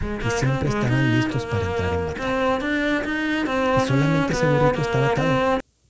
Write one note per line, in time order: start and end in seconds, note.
0.01 0.21 G#3
0.21 0.42 A#3
0.45 0.65 C4
0.65 0.87 G#3
0.88 1.29 D#4
1.29 2.16 A#3
2.18 2.60 C4
2.60 3.03 D4
3.04 3.46 D#4
3.46 3.87 C4
3.87 4.30 C#4
4.32 4.74 B3
4.74 5.17 A#3
5.17 5.60 C4